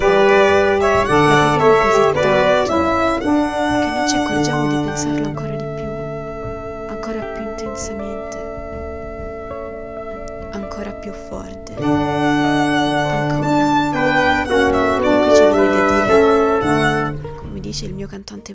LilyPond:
<<
  \new Staff \with { instrumentName = "violin" } { \time 4/4 \tempo 4 = 112 d''4. e''8 fis''4 e''4 | d''4 e''4 fis''2~ | fis''2 e''2~ | e''1~ |
e''1~ | e''2 fis''2~ | fis''4 a''4 g''4 fis''8 e''8 | d''4 e''2 fis''4 | }
  \new Staff \with { instrumentName = "trumpet" } { \time 4/4 b'4. cis''8 d''4 cis''4 | b'4 a'2.~ | a'1~ | a'1~ |
a'1~ | a'1~ | a'2 b'4 fis'4~ | fis'4 b'4 a'2 | }
  \new Staff \with { instrumentName = "saxophone" } { \time 4/4 g'2 a'4. g'8 | fis'4 e'4 d'2~ | d'2 cis'2~ | cis'1~ |
cis'1~ | cis'2 d'2~ | d'2. cis'4 | d'2 cis'4 a4 | }
  \new Staff \with { instrumentName = "tuba" } { \time 4/4 g2 d4 a4 | b4 cis'4 d'2 | d2 a2~ | a1~ |
a1~ | a2 d2~ | d4 d'4 b4 ais4 | b8 a8 g4 a4 d4 | }
>>